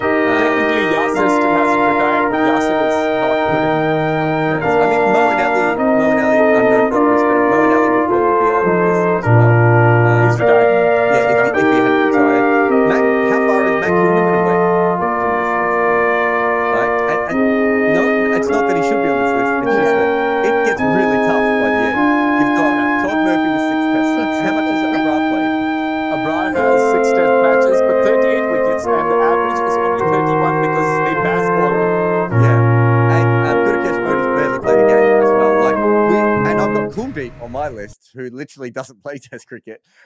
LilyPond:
<<
  \new Staff \with { instrumentName = "trumpet" } { \time 4/4 \tempo 4 = 52 dis''4 f''4 g''2 | f''4 dis''4 d''4 c''4 | ais'4 f''4 g''8 f''8 dis''4~ | dis''4 d''2 dis''4 |
f''4 g''4 gis''2 | g''2. f''4 | dis''4 cis''4 c''2 | ais'2 dis''8 cis''8 c''4 | }
  \new Staff \with { instrumentName = "horn" } { \time 4/4 ais'1~ | ais'4. a'8 ais'4 a'4 | f'4 d''4 ais'2 | a'4 ais'2 gis'4~ |
gis'4 ais'4 gis'4 ais'4~ | ais'2. c''4~ | c''4 ais'2 a'4 | f'2 dis'2 | }
  \new Staff \with { instrumentName = "trombone" } { \time 4/4 g'4 f'4 dis'2 | d'4 dis'4 f'4. dis'8 | d'4 ais'4 g'2 | f'2. dis'4 |
cis'2 dis'4 f'4 | dis'2. c'4~ | c'4 f'4 fis'4 f'8 dis'8 | cis'4. c'8 ais4 gis4 | }
  \new Staff \with { instrumentName = "tuba" } { \time 4/4 dis'4 d'4 dis'4 dis4 | ais4 c'4 d'8 dis'8 f'8 f8 | ais,4 ais4 dis'8 d'8 c'4 | f4 ais2 c'4 |
cis'4 ais4 c'4 d'4 | dis'2. a4~ | a4 ais4 dis4 f4 | ais,4 ais8 gis8 g4 gis8 cis8 | }
>>